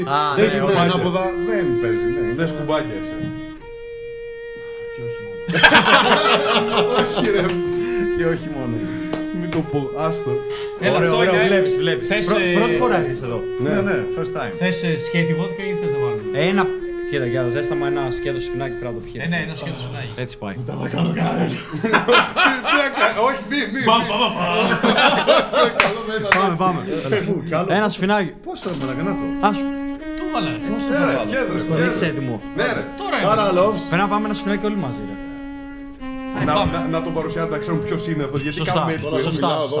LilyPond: \new Staff \with { instrumentName = "viola" } { \time 4/4 \tempo 4 = 50 g'4 f'4 dis'4 ais'4~ | ais'4 gis'4 f'4 dis'4 | gis'4 fis'4 f'4 fis'4 | ais'4 gis'8 fis'8 f'2 |
gis'1~ | gis'1 | cis'4 dis'8 cis'8 dis'4 cis'4~ | cis'2 c'4 gis4 | }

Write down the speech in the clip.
α, δεν ναι, γυρνάει κουμπάκια. ανάποδα, δεν παίζει. Ναι, είναι- Θες κουμπάκια εσύ. Και όχι μόνο. Όχι ρε, και όχι μόνο. μην το πω, άστο. Έλα, Ωραίο, αυτό ωραίο, είναι. βλέπεις, βλέπεις. Θες, Πρω- ε, Πρώτη φορά έρχεσαι εδώ. Ναι, ναι, first time. Θες ε, σκέτη βότκα ή θες να βάλουμε; Ένα, κοίτα, για ζέσταμα ένα σκέτο σφινάκι πρέπει να το πιει. Ε, ναι, ένα σκέτο σουνάκι. Έτσι πάει. Τι να κάνω, όχι, μη, μη, μη. Καλό με ένα. Πάμε, πάμε. Πού, κι άλλο. Ένα σφινάκι. Πώς το έμενα, κανά το. Άσου, Του βάλα ρε. Πώς το Ναι θα ρε, βάλω. πιες ρε, το πιες δείξε ρε. έτοιμο. Ναι ρε. Τώρα Κάρα έβαλα. loves. Πρέπει να πάμε ένα σφινάκι όλοι μαζί, ρε. Πάει, Να- πάμε. να- Να τον παρουσιάσουμε, να ξέρουν ποιος είναι αυτός. Γιατί Σωστά. κάνουμε έτσι. Τώρα εγώ Σωστά, μιλάω σωστά.